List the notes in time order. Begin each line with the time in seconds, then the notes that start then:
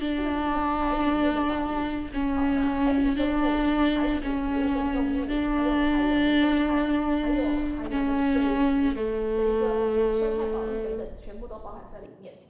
0.00 D4
2.13 C#4
3.16 D4
4.23 C#4
5.28 D4
7.90 C#4
8.95 A3